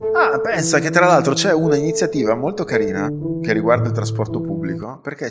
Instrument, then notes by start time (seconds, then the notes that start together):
tuba
0.00 A3
0.53 E3
1.62 A3
2.13 G#3
2.69 A3
2.93 D3
3.20 E3
3.73 A2
4.27 E3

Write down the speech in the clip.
Ah, pensa che tra l'altro c'è un'iniziativa molto carina che riguarda il trasporto pubblico, perché